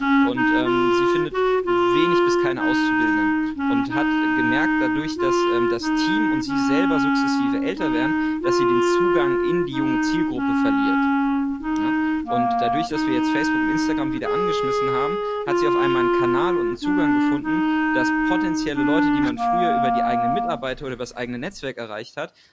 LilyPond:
\new Staff \with { instrumentName = "clarinet" } { \time 4/4 \tempo 4 = 93 cis'8 dis'8 f'4 fis'8 f'4. | dis'4. cis'8 dis'2 | f'4 dis'4 cis'2 | dis'4 f'2 dis'4 |
cis'2 dis'4 ais4 | dis'2 gis'2 | f'2 d'4 dis'4~ | dis'4 d'4 ais2 | }